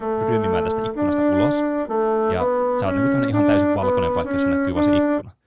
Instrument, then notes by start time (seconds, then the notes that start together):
bassoon
0.00 A3
0.94 D4
1.88 A3
2.37 B3
2.84 C#4
3.32 D4
3.79 B3
4.24 C#4
4.74 D4